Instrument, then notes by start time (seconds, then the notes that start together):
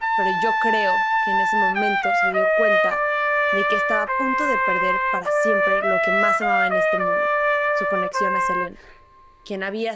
trumpet
0.00 A5
1.74 G5
2.03 F5
2.33 D#5
2.90 D5
4.07 C5
5.25 D5
5.81 E5
6.41 F5
6.70 D#5
6.99 D5
8.13 C5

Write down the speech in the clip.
pero yo creo que en ese momento se dio cuenta de que estaba a punto de perder para siempre lo que más amaba en este mundo, su conexión a Selena, quien había